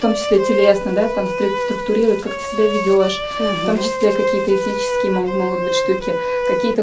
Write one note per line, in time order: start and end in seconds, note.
0.00 0.37 D5
0.37 0.73 C5
0.73 2.23 B4
2.25 2.99 C#5
2.99 3.74 D5
3.76 4.48 C5
4.48 5.23 B4
5.26 6.00 C5
6.00 6.75 B4